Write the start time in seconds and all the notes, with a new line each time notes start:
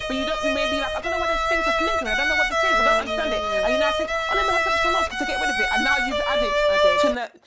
0.00 D#5
1.03 E5
2.04 F#5
2.51 E5
3.06 D#5
4.07 E5
5.10 F#5
6.10 D5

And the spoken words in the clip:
But you don't. You may be like, I don't know why there's things that's lingering. I don't know what this is. I don't understand it. Mm. And you now say, Oh, let me have sex with someone else because to get rid of it. And now you've added. Added. To the,